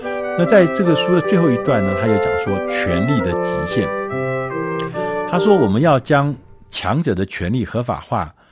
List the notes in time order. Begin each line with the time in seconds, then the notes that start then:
0.00 B3 G4 D5 G5
0.23 F#5
0.42 C4 E5
0.65 C5
0.81 F3 A4 D5
1.22 G3 G4 B4
1.63 C4 C5 E5
1.86 B3
2.04 A3 A4 F5
2.45 B3 G4 D5 G5
2.67 F5
2.86 C4 E5
3.07 A4 C5
3.19 A#4
3.27 F3 A4 D5
3.67 G3 G4 B4
4.09 C3 C5 E5
4.49 E3 A#4 C5
4.92 F#3 D4 A4 D5
5.31 G3 G4 A#4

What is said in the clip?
那在这个书的最后一段呢，他又讲说权力的极限。他说：“我们要将强者的权力合法化，